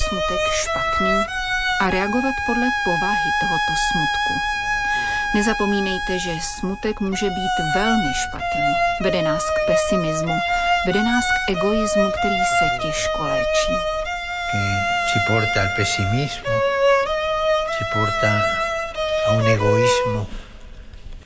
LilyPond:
\new Staff \with { instrumentName = "violin" } { \time 4/4 \tempo 4 = 95 dis''4 e''4 fis''4 gis''4~ | gis''1~ | gis''2.~ gis''16 fis''8.~ | fis''4~ fis''16 f''4 dis''4.~ dis''16~ |
dis''16 f''4 fis''4 dis''4 f''8.~ | f''16 dis''2 f''4.~ f''16~ | f''2 cis''4 dis''4 | e''2 dis''8. cis''16 b'4 | }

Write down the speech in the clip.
smutek špatný? A reagovat podle povahy tohoto smutku. Nezapomínejte, že smutek může být velmi špatný. Vede nás k pesimismu, vede nás k egoismu, který se těžko léčí. ci porta al pesimismo, ci porta a un egoismo